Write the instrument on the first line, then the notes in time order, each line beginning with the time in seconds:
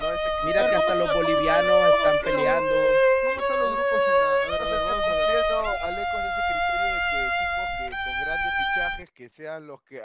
violin
0.00 D#5
1.09 D5
2.24 C5
3.39 C#5
4.48 D#5
5.64 F5
7.91 G5